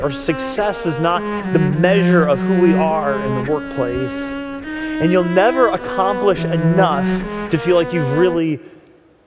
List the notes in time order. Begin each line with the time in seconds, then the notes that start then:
0.02 C#4
0.26 C4
0.59 A#3
1.14 G#3
1.43 F#3
1.74 F3
2.32 F#3
2.88 G#3
3.47 C#4
4.63 D#4
5.17 E4
5.77 B3
6.37 E3
6.91 F#3
7.22 G#3
7.50 A#3
7.79 B3